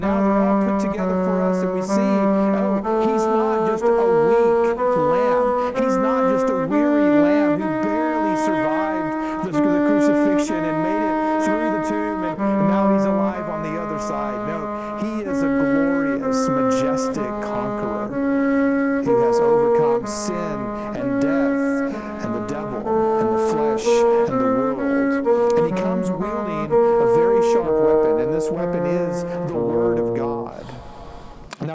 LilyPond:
\new Staff \with { instrumentName = "bassoon" } { \time 4/4 \tempo 4 = 63 g4 fis4 g4 a4 | ais4 b4 c'4 d'4 | dis'2 d'4 dis'4~ | dis'4 g4 gis2 |
cis'4 c'4 gis4 cis'4 | ais4 gis4 cis'4 gis4 | a4 ais8 c'8 cis'8 ais8 fis8 gis8 | ais4 dis4 f4 ais,4 | }